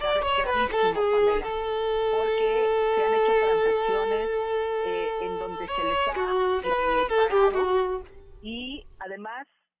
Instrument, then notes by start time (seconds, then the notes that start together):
violin
0.00 D5
0.22 C#5
0.46 B4
0.71 A4
0.94 G#4
1.42 A4
5.67 C#5
6.15 F#4
6.63 B4
7.09 A4
7.30 G4
7.54 F#4